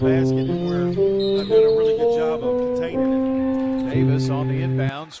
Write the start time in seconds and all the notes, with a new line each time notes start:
0.00 C3
0.47 F3
0.95 G3
1.49 A3
1.98 A#3
2.41 B3
2.93 C4
3.93 C3